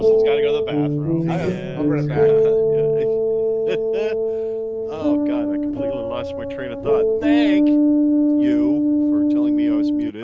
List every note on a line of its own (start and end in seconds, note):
0.00 0.69 A3
0.69 1.04 D3
1.04 1.40 E3
1.44 1.76 F#3
1.76 2.12 D3
2.14 5.01 A3
5.01 5.73 D4
5.75 6.84 C#4
6.85 7.21 A3
7.21 10.10 D4